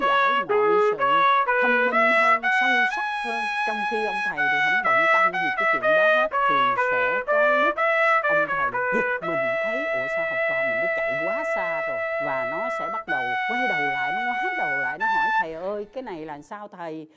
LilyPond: \new Staff \with { instrumentName = "trumpet" } { \time 4/4 \tempo 4 = 124 cis''4 gis'4 cis''4 b'4 | e''4 fis''4 gis''2~ | gis''4 fis''4 e''4 fis''8 e''8 | dis''4 cis''4 b'4 d''4 |
e''4 d''8 cis''8 b'4 e''4~ | e''1~ | e''2. fis''4~ | fis''2. a''4 | }